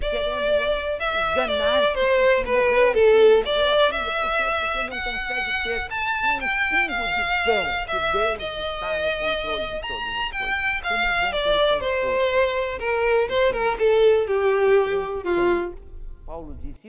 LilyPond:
\new Staff \with { instrumentName = "violin" } { \time 4/4 \tempo 4 = 122 d''2 e''4 d''4 | c''4 b'4 a'4 d''4 | e''2 fis''2 | a''4 g''4 f''2 |
e''4 dis''2. | ais''4 g''4 f''4 d''4 | c''2 ais'4 c''8 ais'8 | a'4 g'2 f'4 | }